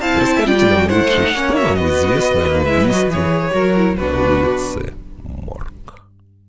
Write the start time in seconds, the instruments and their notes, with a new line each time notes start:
0.00 cello C4, viola E4, violin F5 A5
0.22 violin C5
0.36 violin E5
0.44 cello G3, viola F4, violin D5 G5
0.75 viola F#4
0.87 cello A3, viola E4, violin C5 F#5
1.13 viola D#4
1.33 cello A#3, viola C#4, violin C#5
1.55 viola F#4, violin E5
1.74 cello B3, violin B4 D#5
2.46 cello A#3
2.64 cello G#3, viola E4, violin E5
2.84 cello F#3, viola F#4, violin D#5
3.06 cello E3, viola G#4
3.13 violin C#5
3.51 cello F#3, viola F#4, violin A#4
3.76 viola E4
3.96 cello B2, viola D4, violin F#4 B4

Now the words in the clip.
Расскажите нам лучше, что вам известно об убийстве на улице Морг».